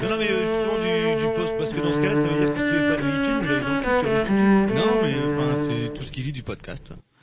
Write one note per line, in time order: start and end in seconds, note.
0.00 1.71 A3
1.72 2.56 D3
2.56 2.98 D4
3.00 3.43 C#4
3.44 3.62 D4
3.62 3.83 C#4
3.83 4.04 B3
4.04 4.26 A3
4.28 4.68 G3
4.68 5.11 A3
5.11 5.96 D3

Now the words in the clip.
Non, non, mais euh, justement du, du post, parce que dans ce cas-là, ça veut dire que si vous n'avez pas de iTunes, vous l'avez dans le cul, sur le tutu. Non, mais enfin c'est tout ce qu'il lit du podcast.